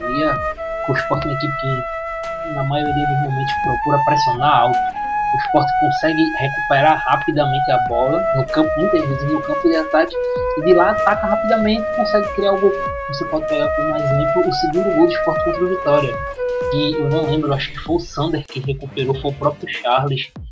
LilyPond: \new Staff \with { instrumentName = "flute" } { \time 4/4 \tempo 4 = 110 dis''4 e''2.~ | e''4 fis''4 gis''4 a''4 | fis''4 gis''4 fis''4 gis''4~ | gis''4. fis''4 e''4 dis''8~ |
dis''8 cis''2 b'4 dis''8~ | dis''8 e''4 dis''4 cis''4.~ | cis''8 dis''4 e''4 fis''8 e''8 dis''8~ | dis''8 cis''4. b'4 ais'4 | }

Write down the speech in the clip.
dia, o esporte é uma equipe que, na maioria dos momentos, procura pressionar alto. O esporte consegue recuperar rapidamente a bola no campo, muitas vezes no campo de ataque, e de lá ataca rapidamente consegue criar algo. Você pode pegar como exemplo o segundo gol do esporte contra o Vitória. Que eu não lembro, acho que foi o Sander que recuperou, foi o próprio Charles